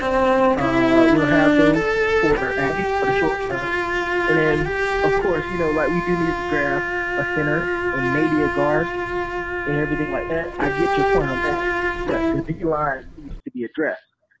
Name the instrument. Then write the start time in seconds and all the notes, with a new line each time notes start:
cello
0.00 C4
0.61 E4
1.16 D4
1.74 A4
2.36 G4
3.51 F4
4.65 G4
5.20 F4
10.63 G4
11.20 F4
12.11 E4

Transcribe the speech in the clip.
uh, we'll have those for at least for the short term. And then, of course, you know, like we do need to draft a center and maybe a guard and everything like that. I get your point on that, but the D line needs to be addressed.